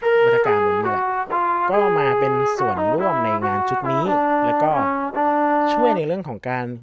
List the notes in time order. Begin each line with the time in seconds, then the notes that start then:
0.02 A#4
0.44 G#4
0.84 F#4
1.31 F4
1.72 G#4
2.57 F#4
2.76 D#4
2.99 E4
3.41 F#4
3.84 E4
4.06 D4
4.70 C#4
5.15 D4